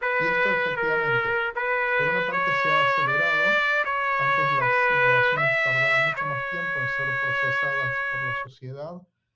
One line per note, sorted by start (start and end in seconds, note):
0.01 0.76 B4
0.76 1.53 A#4
1.55 2.31 B4
2.31 3.07 C#5
3.07 3.84 D5
3.85 4.60 C#5
4.60 5.36 B4
5.36 6.13 E5
6.15 8.46 C#5